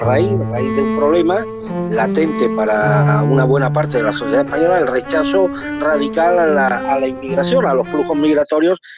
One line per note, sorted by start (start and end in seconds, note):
0.01 0.56 A2
0.56 1.67 A3
1.67 1.95 F3
1.97 2.25 G3
2.25 2.81 A3
2.82 3.93 D3
3.93 4.19 D4
4.19 4.47 C#4
4.49 5.03 B3
5.03 5.59 C#4
5.61 5.89 D4
5.89 6.17 A3
6.17 6.44 A#3
6.44 6.72 G3
6.73 7.28 C4
7.28 7.84 F3
7.84 8.12 F4
8.12 8.40 D#4